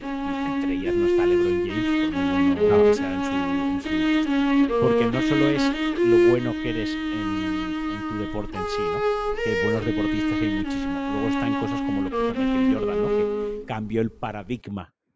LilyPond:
\new Staff \with { instrumentName = "viola" } { \time 4/4 \tempo 4 = 141 cis'2 f'2 | dis'4 cis'4 gis4 cis'4~ | cis'4 dis'4 cis'4 ais4 | dis'4 cis'8 dis'8 f'4 dis'4~ |
dis'1 | gis'2 ais'4 dis'4~ | dis'4 cis'2.~ | cis'8 ais8 c'4 gis2 | }